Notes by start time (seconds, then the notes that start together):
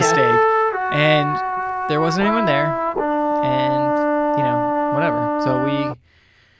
0.00 A4
0.72 F#4
2.22 E4
2.98 D4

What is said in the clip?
mistake. And there wasn't anyone there, and you know whatever. So we